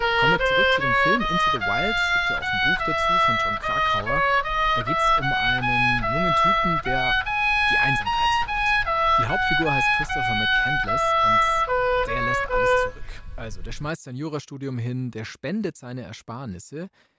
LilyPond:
\new Staff \with { instrumentName = "oboe" } { \time 4/4 \tempo 4 = 149 ais'4 c''4 cis''4 dis''4 | f''2 fis''4 e''4~ | e''4 dis''4 cis''4 dis''4 | e''4 fis''4 gis''4 e''4~ |
e''4 fis''4 gis''2 | ais''4 gis''4 e''4 fis''4 | gis''4 fis''2 e''4~ | e''4 b'4 cis''4 b'4 | }